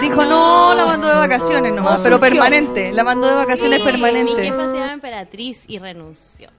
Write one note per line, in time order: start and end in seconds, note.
0.02 0.44 B2
0.44 0.65 B3
0.65 0.87 A#3
0.91 1.11 G#3
1.11 1.33 F#3
1.37 1.78 E3
1.78 2.22 F#3
2.23 3.11 B2
3.11 3.56 B3
3.59 3.78 A#3
3.78 3.98 G#3
3.98 4.43 A#3
4.47 4.88 C4